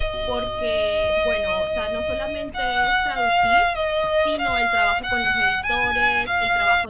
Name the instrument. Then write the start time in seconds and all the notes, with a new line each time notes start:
violin
0.00 D#5
2.54 F#5
3.15 F5
3.75 D#5
4.38 F5
5.03 F#5
5.62 G#5
6.26 F5